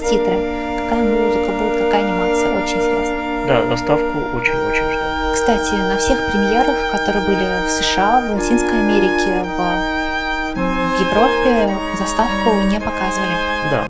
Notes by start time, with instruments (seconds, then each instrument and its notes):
0.00 bassoon A#3, viola D4, oboe A#4, violin F5
4.45 bassoon D#3, viola D#4, violin G5
7.23 bassoon D#4
8.34 bassoon D4, viola F4, violin G#5
9.43 viola D#4, bassoon D#4, violin G5
10.55 bassoon C4, oboe C5, violin G#5
11.14 bassoon A#3
11.67 bassoon G#3, oboe C#5, violin A#5
12.26 bassoon G3
12.78 bassoon G#3, oboe C5, violin G#5